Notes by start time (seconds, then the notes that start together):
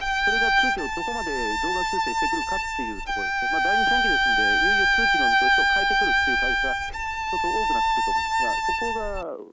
0.00 G5
0.77 A5
3.06 G5
6.93 A5